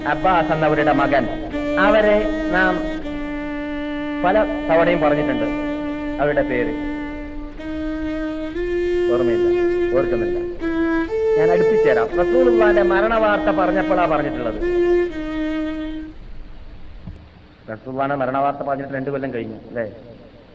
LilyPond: \new Staff \with { instrumentName = "viola" } { \time 4/4 \tempo 4 = 119 dis'2. d'4 | dis'2 d'2~ | d'1~ | d'2. dis'4~ |
dis'4 f'2.~ | f'4 e'4 a'2 | f'2 dis'2~ | dis'4 f'4 dis'2 | }